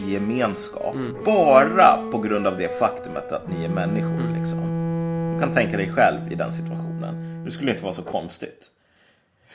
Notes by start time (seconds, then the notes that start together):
0.00 G#3
1.21 A3
2.33 B3
3.45 E3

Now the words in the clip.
gemenskap. Bara på grund av det faktumet att ni är människor. Liksom. Du kan tänka dig själv i den situationen. Det skulle inte vara så konstigt.